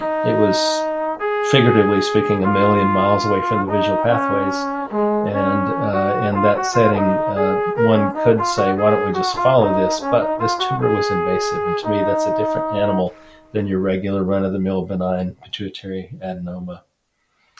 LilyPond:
\new Staff \with { instrumentName = "trombone" } { \time 4/4 \tempo 4 = 147 dis'2. gis'4~ | gis'2 f'2~ | f'4 dis'4 cis'2 | gis4 cis'4. fis'4 f'8 |
fis'8 f'8 dis'4 gis'4 ais'8 cis'8 | dis'8 f'8 fis'8 gis'4 fis'8 f'8 dis'8~ | dis'8 cis'8 dis'8 f'8 fis'8 gis'4.~ | gis'4 dis'2. | }